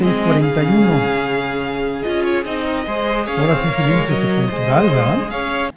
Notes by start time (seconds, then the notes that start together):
0.00 G#3 C4 G#4 D#5
0.39 C#3 C#4 F5
2.02 C#4 F4 D#5
2.23 C#5
2.44 C4 D#4 D#5
2.64 A#4
2.86 G#3 G#4 C5
3.25 C#4 C#5 F5
3.48 C4
3.64 A#3 A#4
3.88 G#3
4.07 F#3 D#5
4.47 G#3 G#4 C5
5.30 C#4 C#5 F5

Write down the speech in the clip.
6:41. Ahora sí silencio sepultural, ¿verdad?